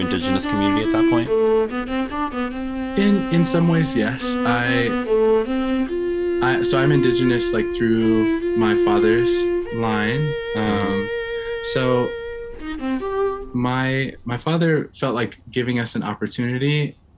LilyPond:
\new Staff \with { instrumentName = "viola" } { \time 4/4 \tempo 4 = 143 b8 c'8 d'4 e'4 a4 | b8 c'8 d'8 b8 c'2~ | c'2 b4 c'8 b8 | a4 c'4 f'2~ |
f'2. e'4 | f'2. ais'4~ | ais'1~ | ais'2 dis'8 c'8 g'4 | }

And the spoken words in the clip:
indigenous community at that point? In in some ways, yes. I I so I'm indigenous like through my father's line. Um so my my father felt like giving us an opportunity